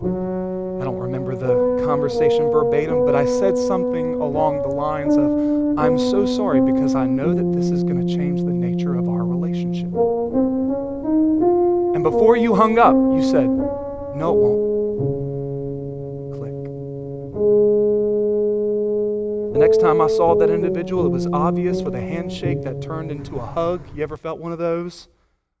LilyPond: \new Staff \with { instrumentName = "tuba" } { \time 4/4 \tempo 4 = 83 fis2 b4 ais4 | b2 cis'4 d'4 | b4 c'4 f2~ | f4.~ f16 ais8 c'8 cis'8 dis'8 f'16~ |
f'8. ais4 c'4 cis'4 gis16~ | gis8. cis2.~ cis16 | gis2. a4 | gis8 fis8 f4 fis4 cis4 | }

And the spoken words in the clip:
I don't remember the conversation verbatim, but I said something along the lines of, I'm so sorry because I know that this is going to change the nature of our relationship. And before you hung up, you said, No, it won't. Click. The next time I saw that individual, it was obvious with a handshake that turned into a hug. You ever felt one of those?